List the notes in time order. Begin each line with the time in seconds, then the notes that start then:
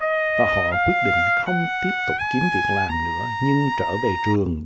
0.00 D#5
0.72 F5
1.46 F#5
2.19 G#5
2.89 A#5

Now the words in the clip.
và họ quyết định không tiếp tục kiếm việc làm nữa nhưng trở về trường